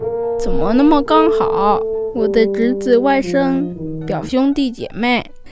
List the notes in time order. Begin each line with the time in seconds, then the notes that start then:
0.00 A#3
1.06 A3
2.16 G3
3.22 F3
3.75 D#3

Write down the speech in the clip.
：“怎么那么刚好？我的侄子、外甥、表兄弟姐妹